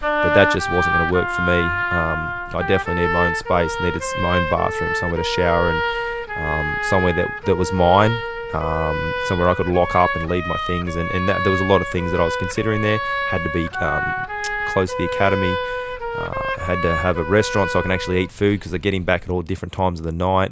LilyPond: \new Staff \with { instrumentName = "oboe" } { \time 4/4 \tempo 4 = 105 d'4 g'4 f'2~ | f'8 g'8 a'4 ais'4 c''4 | a'4 ais'2 gis'4~ | gis'4 ais'2 b'4~ |
b'4 cis''4 dis''4 cis''4~ | cis''4 b'4 cis''2 | fis'4 gis'4 b'2 | ais'8 c''8 cis''4 b'2 | }